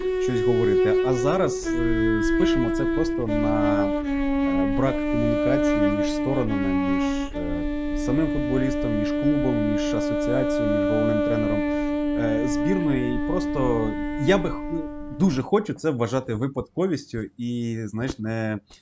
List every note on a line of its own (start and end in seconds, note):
0.00 1.62 F#4
1.64 3.26 E4
3.26 4.04 D4
4.04 4.85 C#4
4.85 6.47 D4
6.47 7.28 C#4
7.33 15.42 D4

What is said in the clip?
щось говорити. А зараз е, спишемо це просто на брак комунікації між сторонами, між самим футболістом, між клубом, між асоціацією, між головним тренером збірної. І просто я би дуже хочу це вважати випадковістю і, знаєш, не